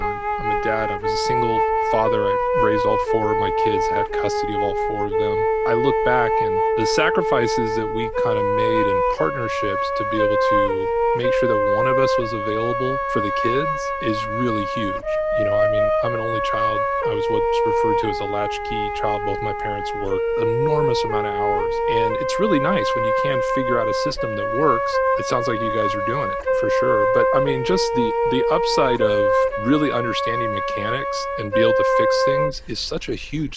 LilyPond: \new Staff \with { instrumentName = "flute" } { \time 4/4 \tempo 4 = 59 gis'4 a'4 b'4 a'4 | gis'4 a'2. | b'4 cis''4 c''8 ais'8 c''4 | cis''2~ cis''8. dis''4 cis''16~ |
cis''8. ais'4 gis'2 ais'16~ | ais'8. gis'8 ais'8 c''2 cis''16~ | cis''8 c''16 cis''4~ cis''16 c''4 ais'4~ | ais'8 c''8 cis''2 c''4 | }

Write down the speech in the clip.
know, I'm I'm a dad. I was a single father. I raised all four of my kids, had custody of all four of them. I look back and the sacrifices that we kind of made in partnerships to be able to make sure that one of us was available for the kids is really huge. You know, I mean, I'm an only child. I was what's referred to as a latchkey child. Both my parents worked enormous amount of hours. And it's really nice when you can figure out a system that works. It sounds like you guys are doing it for sure. But I mean, just the the upside of really understanding mechanics and be able to fix things is such a huge